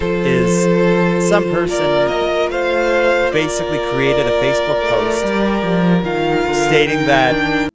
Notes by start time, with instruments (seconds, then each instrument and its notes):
0.00 cello F3, viola F4, violin A4 C5
1.67 cello A#3, violin A#4 D5
2.07 violin D#5
2.49 cello A3, violin C5 F5
3.31 cello A#3, violin A#4 D5
4.80 cello A3
5.19 cello G3, viola G4
5.62 cello F3
6.03 cello D#3, viola F4, violin F5
6.46 cello D3
6.85 cello D#3, viola D#4, violin G5
7.29 viola D4